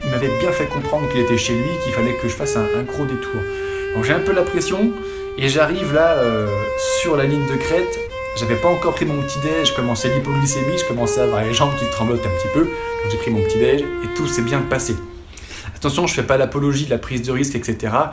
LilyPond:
\new Staff \with { instrumentName = "violin" } { \time 4/4 \tempo 4 = 126 d''8 c''4 b'16 a'16 b'4 c''4~ | c''4 gis'4 g'2~ | g'1 | d''4. c''4. ais'4~ |
ais'4 c''2 cis''4~ | cis''4 c''8 ais'8 c''4 gis'4 | cis''4. c''4 ais'4. | a'4 f'2. | }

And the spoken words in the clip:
il m'avait bien fait comprendre qu'il était chez lui, qu'il fallait que je fasse un, gros détour. Donc j'ai un peu la pression, et j'arrive là euh, sur la ligne de crête. J'avais pas encore pris mon petit déj, je commençais l'hypoglycémie, je commençais à avoir les jambes qui tremblotent un petit peu. Donc j'ai pris mon petit déj et tout s'est bien passé. Attention, je fais pas l'apologie de la prise de risque, etc.